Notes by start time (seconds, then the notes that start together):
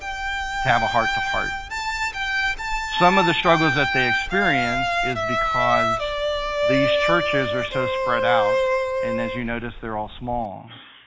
0.00 G5
1.69 A5
2.13 G5
2.58 A5
3.42 G5
4.30 F5
5.15 E5
5.99 D5
7.70 C5